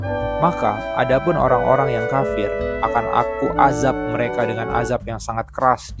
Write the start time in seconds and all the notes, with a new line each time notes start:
0.00 D4 D5 G5
0.06 B3
0.72 C#4 E4 E5
1.43 B3 B4 D5 F#5
1.78 A3
2.13 G#3 E5
2.82 C#4 A4 C#5
3.52 D4 D5 F#5
3.89 C#5
4.22 F#3 D4 B4
4.57 C#4 A4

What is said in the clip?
Maka, adapun orang-orang yang kafir, akan aku azab mereka dengan azab yang sangat keras di